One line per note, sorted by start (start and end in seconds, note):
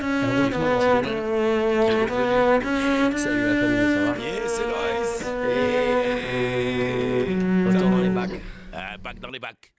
0.00 0.52 C#4
0.52 1.03 B3
1.04 2.08 A3
2.08 2.60 B3
2.63 3.11 C#4
3.11 4.15 D4
4.16 5.20 A#3
5.23 6.23 B3
6.23 7.26 B2
7.26 8.29 F#3